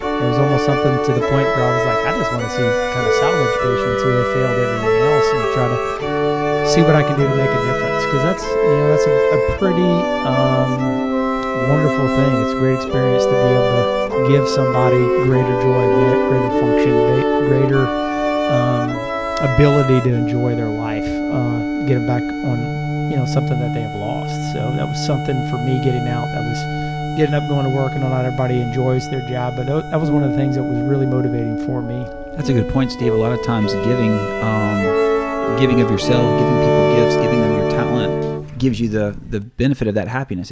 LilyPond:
<<
  \new Staff \with { instrumentName = "violin" } { \time 4/4 \tempo 4 = 50 d''4 e''4 fis''4 e''4~ | e''4 d''4 e''4 c''4 | d''4 e''4.~ e''16 d''4 c''16~ | c''8. b'4 a'4 d''4 e''16~ |
e''8. fis''2.~ fis''16~ | fis''1~ | fis''1 | e''2 d''2 | }
  \new Staff \with { instrumentName = "viola" } { \time 4/4 a'2 d''2 | cis''4 a'4 b'4 a'4 | g'1~ | g'16 fis'8 g'4 fis'4 a'4~ a'16~ |
a'1~ | a'1~ | a'2. b'4~ | b'4 a'8 g'8 fis'2 | }
  \new Staff \with { instrumentName = "trombone" } { \time 4/4 fis'4 e'4 b'2 | a'8 g'8 fis'4 e'2 | d'4~ d'16 c'4. b4 c'16~ | c'8. d'2 fis'4 e'16~ |
e'8. d'2.~ d'16~ | d'1~ | d'1~ | d'4 cis'4 a2 | }
  \new Staff \with { instrumentName = "tuba" } { \time 4/4 d'4 cis'4 b8 a8 g4 | a4 d4 gis4 a4 | b4 c'4.~ c'16 g4 a16~ | a8. b8 c'8 d'2 cis'16~ |
cis'8. d'2 d4~ d16~ | d1~ | d4 d'4. cis'8 b8 a8 | g4 a4 d2 | }
>>